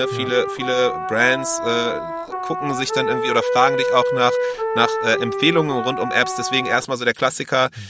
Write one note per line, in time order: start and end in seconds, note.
0.00 0.57 G4
0.59 1.14 F#4
1.14 2.27 E4
2.31 2.87 F#4
2.88 3.40 A4
3.40 4.53 B4
4.57 5.10 A4
5.10 5.67 G4
5.69 6.82 F#4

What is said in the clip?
Ja. Viele, viele Brands gucken sich dann irgendwie oder fragen dich auch nach, nach äh, Empfehlungen rund um Apps. Deswegen erstmal so der Klassiker.